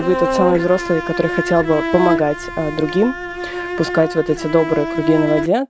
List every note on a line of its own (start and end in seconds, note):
0.00 0.55 C4
0.58 1.64 F4
1.64 2.19 E4
2.19 4.36 F4
4.36 5.45 E4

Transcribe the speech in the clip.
вы тот самый взрослый, который хотел бы помогать а, другим, пускать вот эти добрые круги на воде,